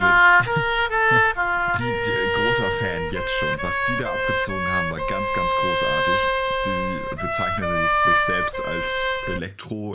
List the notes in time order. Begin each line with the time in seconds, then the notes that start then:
0.00 F4
0.46 A#4
0.89 A4
1.35 F4
1.79 A#4
3.14 C5
3.57 C#5
4.03 C5
4.48 C#5
4.97 C5
7.16 E5
7.61 D5
8.53 C5